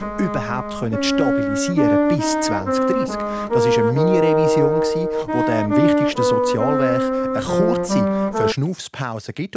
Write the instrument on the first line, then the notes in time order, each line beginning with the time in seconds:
bassoon
0.00 G#3
0.91 C#4
1.75 D4
2.18 D#4
2.65 C4
3.07 G#3
3.49 A#3
3.93 D#3
5.27 D#4
5.68 D4
6.15 B3
6.57 C4
7.46 F3
7.88 G3
8.32 A3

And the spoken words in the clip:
überhaupt können stabilisieren bis 2030. Das ist eine Mini-Revision, wo dem wichtigsten Sozialwerk eine kurze Verschnaufspause gibt.